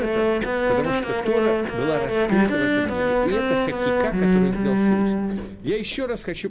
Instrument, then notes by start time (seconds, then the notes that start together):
cello
0.00 A3
0.44 B3
0.84 C4
1.03 A#3
1.23 A3
1.69 A#3
2.08 A3
2.29 G3
2.48 D4
2.88 B3
3.30 C4
3.70 B3
4.12 F#3
4.54 G3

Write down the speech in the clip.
это– потому что Тора была раскрыта в этом мире. И это хакика, которую сделал Всевышний. Я еще раз хочу